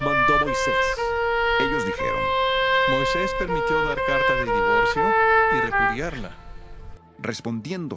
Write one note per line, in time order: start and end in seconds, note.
0.00 0.46 D5
0.46 0.96 C5
0.96 1.96 A#4
1.97 3.47 C5
3.47 3.95 A#4
3.95 4.45 C5
4.46 4.95 A#4
4.95 5.70 A4
5.70 5.95 G4